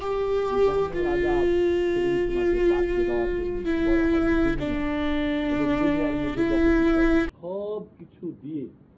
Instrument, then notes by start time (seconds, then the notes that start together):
viola
0.00 G4
0.93 F4
3.64 E4
4.59 D4
6.36 E4